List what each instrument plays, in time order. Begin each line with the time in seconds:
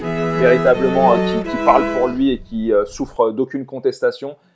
0.00 cello E3, viola B3, violin G#4 E5
0.72 cello F#3, viola F#4, violin A4 D#5
1.43 cello G#3, viola E4, violin B4 E5